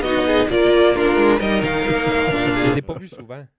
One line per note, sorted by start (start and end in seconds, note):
0.00 0.46 B3
0.00 0.49 D#4
0.00 0.26 F#4
0.00 0.48 D#5
0.26 0.49 G#4
0.48 1.16 A#3
0.48 0.94 F4
0.48 0.94 A#4
0.48 0.96 D5
0.94 1.40 D4
0.94 1.38 F4
0.94 1.40 A#4
1.16 1.39 G#3
1.38 1.63 G3
1.38 2.30 D#4
1.38 2.53 A#4
1.38 1.63 D#5
1.63 1.85 D#3
1.63 2.77 F5
1.87 2.32 A#3
2.30 2.77 A#2
2.30 2.76 D4
2.54 2.77 G#4